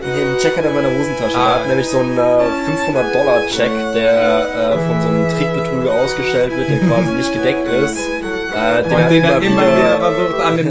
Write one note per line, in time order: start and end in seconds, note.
0.00 0.60 D#4
0.00 0.59 F#4
0.00 2.36 B4
0.00 0.60 F#5
0.60 1.77 E4
0.60 4.13 E4
0.60 2.36 G#5
1.78 2.36 D#4
2.36 2.92 C#4
2.36 2.92 C#5
2.36 2.95 A5
2.92 3.51 B3
2.92 3.51 G#4
2.92 3.52 G#5
3.52 4.11 A3
3.52 4.12 C#5
3.52 4.70 F#5
4.11 4.70 B3
4.11 4.70 D#4
4.11 7.04 B4
4.70 5.86 E3
4.70 5.87 G#4
4.70 5.87 E5
5.86 6.45 D#4
5.86 6.49 F#4
5.86 6.46 F#5
6.47 6.76 E4
6.47 8.53 E4
6.47 7.65 G#5
6.77 7.06 D#4
7.04 7.35 C#4
7.04 7.92 C#5
7.37 7.66 B3
7.65 7.94 A3
7.65 7.94 F#5
7.94 8.22 G#3
7.94 8.21 B4
7.94 8.22 G#5
8.21 8.52 F#3
8.21 8.50 A4
8.21 8.81 F#5
8.52 8.84 B3
8.52 8.83 D#4
8.52 9.41 B4
8.83 9.41 E3
8.83 10.00 E4
8.83 9.41 G#5
9.41 10.56 A3
9.41 10.29 C#5
9.41 9.99 A5
9.99 10.29 A4
9.99 10.56 E5
10.29 10.56 G4
10.29 10.56 B4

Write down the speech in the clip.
Nee, den Check hat er in meiner Hosentasche. Ah, der hat nämlich so einen äh, 500-Dollar-Check, der äh, von so einem Trickbetrüger ausgestellt wird, der quasi nicht gedeckt ist. Äh, den Und den er immer wieder versucht an den